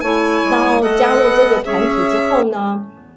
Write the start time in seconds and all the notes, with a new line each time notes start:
0.00 A3 E4 C#5 G#5
0.44 G#3
0.81 A3 A4 D#5 F#5
1.22 B3
1.64 C#4 G#4 C#5 E5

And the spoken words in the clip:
然后加入这个团体之后呢，